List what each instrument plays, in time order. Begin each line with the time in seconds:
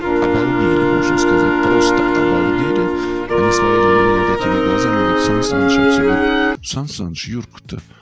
0.00 bassoon A#2, clarinet D4, violin F4, oboe A#4
3.28 bassoon A#3, clarinet F4, violin A#4, oboe D5
4.38 bassoon C4, clarinet D#4, oboe D#5
4.93 violin G#4
5.48 bassoon C#4, clarinet C#4, oboe F5
6.01 clarinet D#4, oboe F#5